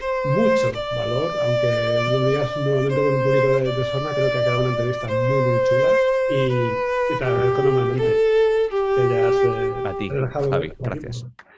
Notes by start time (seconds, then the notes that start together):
0.00 C5
0.74 D5
2.89 C5
3.65 D5
5.07 C5
6.49 B4
7.24 G4
7.98 A4
8.70 G4